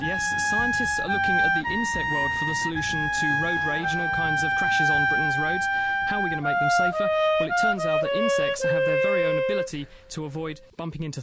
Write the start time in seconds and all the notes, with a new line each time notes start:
0.00 G#5
1.07 G5
1.63 A#5
2.74 G#5
3.82 G5
6.42 F5
6.92 D#5
7.48 F5
7.77 D#5
8.02 C#5
8.59 C5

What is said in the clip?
Yes, scientists are looking at the insect world for the solution to road rage and all kinds of crashes on Britain's roads. How are we going to make them safer? Well, it turns out that insects have their very own ability to avoid bumping into